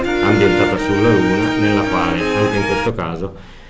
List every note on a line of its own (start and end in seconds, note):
0.00 0.76 D4
0.00 0.71 F4
0.00 2.17 A#4
0.00 0.75 F5
0.72 2.86 D#4
0.72 1.84 D#4
0.79 2.17 G5
1.85 2.18 C#4
2.17 2.53 C4
2.17 2.53 G#4
2.17 2.88 G#5
2.54 2.89 A#3
2.54 2.90 A#4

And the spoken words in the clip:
ambientata sulla Luna, nella quale, anche in questo caso,